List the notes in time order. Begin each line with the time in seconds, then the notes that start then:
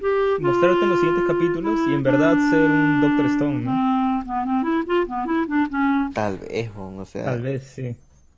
0.00 G4
0.40 F4
1.60 E4
2.04 D4
3.62 C4
4.25 B3
4.44 C4
4.62 E4
4.86 F4
5.06 B3
5.25 E4
5.47 D4
5.69 C#4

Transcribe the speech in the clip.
mostrarte en los siguientes capítulos y en verdad ser un Doctor Stone, ¿no? Tal vez, bon, o sea, Tal vez, sí.